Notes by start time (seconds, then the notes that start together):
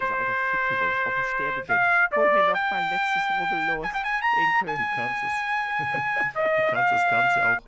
0.00 C5
1.68 F5
2.11 D5
2.54 G5
3.82 G#5
3.93 G5
4.04 G#5
4.21 A#5
4.66 G#5
6.34 D#5
6.75 F5